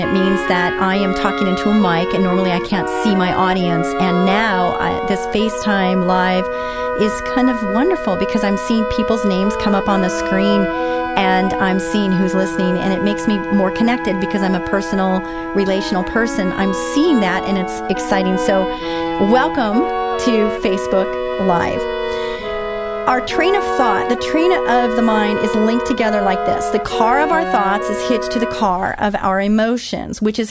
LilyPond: <<
  \new Staff \with { instrumentName = "flute" } { \time 4/4 \tempo 4 = 67 cis''4 f''4 cis''4 fis''4 | f''4 fis''4 dis''2~ | dis''2. e''4 | fis''4 gis''2.~ |
gis''2. fis''4~ | fis''4 gis''4 fis''8 e''8 dis''4~ | dis''4 e''4 fis''4 dis''4~ | dis''4 f''4 fis''4 dis''4 | }
  \new Staff \with { instrumentName = "oboe" } { \time 4/4 gis'4 cis''2 ais'8 c''8 | cis''2 b'2~ | b'1~ | b'1~ |
b'2 cis''2 | b'2 cis''4 b'4~ | b'2 cis''4 b'4~ | b'2 cis''4. b'8 | }
  \new Staff \with { instrumentName = "clarinet" } { \time 4/4 f'8 fis'8 gis'4 fis'8 f'8 fis'4 | gis'4 fis'2.~ | fis'2. e'4~ | e'8 dis'8 e'2.~ |
e'1 | dis'4 e'4 fis'2~ | fis'4 gis'4 fis'2~ | fis'4 gis'4 fis'2 | }
  \new Staff \with { instrumentName = "bassoon" } { \time 4/4 cis4 cis'4 ais4 dis'4 | cis'8 b8 ais4 b2~ | b2~ b8 a8 gis8 e8 | b4 e2. |
e'4. dis'8 cis'8 b8 a4 | b4 e4 ais4 b4~ | b16 ais8. gis4 ais4 b4 | ais4 gis4 ais8 fis8 b4 | }
>>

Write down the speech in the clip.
It means that i am talking into a mic and normally i can't see my audience. And now I, this facebook live is kind of wonderful because i'm seeing people's names come up on the screen and i'm seeing who's listening and it makes me more connected because i'm a personal relational person. I'm seeing that and it's exciting. So welcome to facebook live our train of thought, the train of the mind is linked together like this. The car of our thoughts is hitched to the car of our emotions, which is